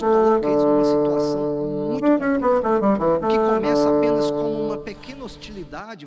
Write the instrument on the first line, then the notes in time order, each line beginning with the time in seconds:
bassoon
0.00 A3
0.40 D3
2.00 D4
2.19 C#4
2.41 B3
2.63 A3
2.80 G3
2.98 E3
3.21 A3
3.61 D3